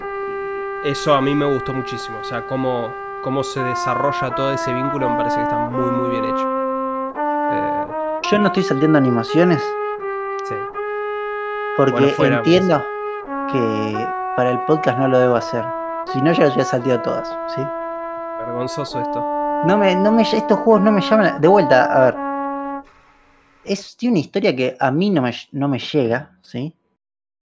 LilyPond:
\new Staff \with { instrumentName = "trombone" } { \time 4/4 \tempo 4 = 84 g'1~ | g'4 f'4 e'4 d'4 | c'2 d'4 dis'8 f'8 | g'4 gis'4 g'4 gis'4~ |
gis'2~ gis'8 cis'4 fis'8~ | fis'4. e'4 fis'4 e'8~ | e'2~ e'8 d'4.~ | d'4 cis'4 d'4 cis'4 | }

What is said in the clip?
eso a mí me gustó muchísimo. O sea, cómo, cómo se desarrolla todo ese vínculo me parece que está muy, muy bien hecho. Eh, Yo no estoy salteando animaciones sí. porque Bueno, fuera, pues. entiendo que para el podcast no lo debo hacer. Si no, ya los hubiera salteado todas, ¿sí? Vergonzoso esto. No me, no me, estos juegos no me llaman. la- De vuelta, a ver. Es, tiene una historia que a mí no me, no me llega, ¿sí?